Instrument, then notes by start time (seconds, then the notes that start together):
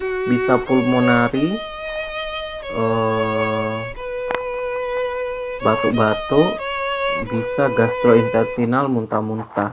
violin
0.00 F#4
0.65 C#5
1.34 D#5
2.62 C#5
3.96 B4
5.59 C#5
5.93 D#5
6.58 C#5
7.26 B4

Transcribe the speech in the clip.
bisa pulmonari eh, batuk-batuk bisa gastrointestinal muntah-muntah.